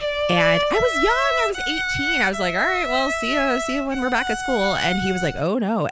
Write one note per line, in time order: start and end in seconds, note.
0.00 0.73 D5
0.73 1.51 E5
1.54 2.32 F#5
2.32 3.88 E5
3.91 5.43 F#5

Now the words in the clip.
And I was young. I was 18. I was like, all right, well, see you, see you when we're back at school. And he was like, oh no.